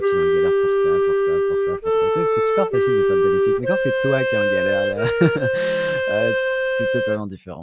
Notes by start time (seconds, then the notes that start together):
0.00 G4
1.82 A4
2.70 G4
3.62 C5
4.95 A#4
5.38 C5